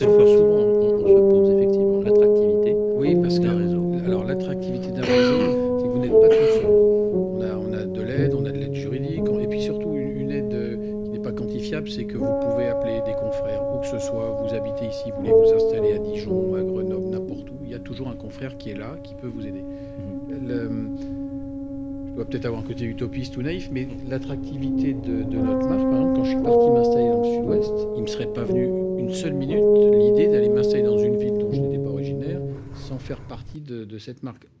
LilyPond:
\new Staff \with { instrumentName = "tuba" } { \time 4/4 \tempo 4 = 59 gis4 g4 gis4 f4 | fis4 b4 a8 gis8 fis4 | cis4 gis2. | cis'2. a8 gis8 |
fis4 cis'2.~ | cis'1~ | cis'4 c'4 ais4 gis4 | fis4 gis2 cis4 | }